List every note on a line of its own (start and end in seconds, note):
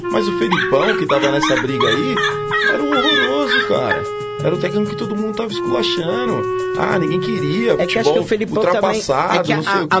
0.00 0.55 F4
0.56 1.08 F#4
1.08 1.63 D#4
1.64 5.49 G#4
5.50 6.04 F4
6.04 8.24 F#4